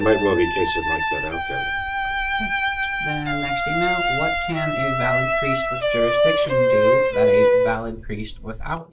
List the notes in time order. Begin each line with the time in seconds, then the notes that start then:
0.00 A5
1.31 G5
3.25 F5
4.55 E5
5.81 D5
6.48 C5
7.12 B4